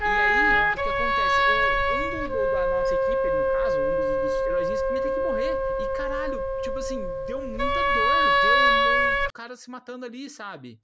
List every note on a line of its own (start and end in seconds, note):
0.00 0.76 G#4
0.76 2.28 C#5
2.28 7.57 C5
7.57 9.28 C#5